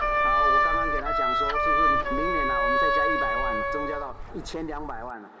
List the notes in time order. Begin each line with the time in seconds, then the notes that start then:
0.00 D5
1.04 E5
1.53 D5
2.04 C#5